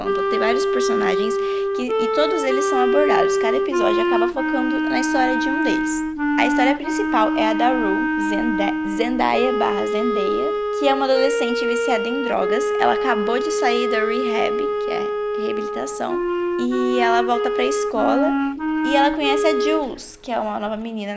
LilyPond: \new Staff \with { instrumentName = "clarinet" } { \time 4/4 \tempo 4 = 97 g'2. a'4 | g'2 f'4 dis'4~ | dis'2 d'4 dis'4~ | dis'2. gis'4~ |
gis'2 ais'2 | gis'1~ | gis'2 f'4 fis'4 | gis'4 cis'4 dis'4 gis'4 | }